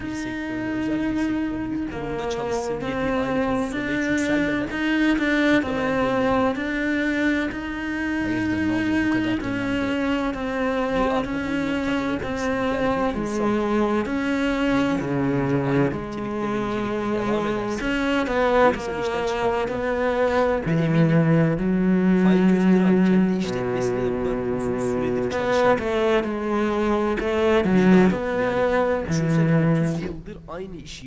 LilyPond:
\new Staff \with { instrumentName = "cello" } { \time 4/4 \tempo 4 = 64 dis'2 ais4 c'4 | d'4 dis'8 d'8 c'4 d'4 | dis'2 cis'4 c'4 | cis'4 c'4 gis4 cis'4 |
cis4 gis2 cis'8 b8 | ais4 b4 e4 fis4~ | fis4 b,2 b8 a8 | gis4 a8 fis8 b4 e4 | }